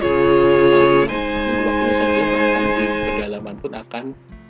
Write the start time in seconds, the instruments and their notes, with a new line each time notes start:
0.00 cello C#3, viola F4, violin G#4 C#5
1.08 cello G#3, viola D#4, violin C5 G#5